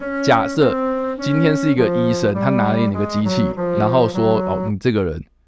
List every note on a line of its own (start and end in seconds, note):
0.00 0.58 C#4
0.59 1.17 C4
1.17 1.76 C#4
1.76 2.33 F3
2.33 2.92 G3
2.93 3.22 G#3
3.24 3.53 F#3
3.56 4.13 F3
4.13 4.70 F#3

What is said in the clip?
假设今天是一个医生，他拿了你那个机器，然后说，哦，你这个人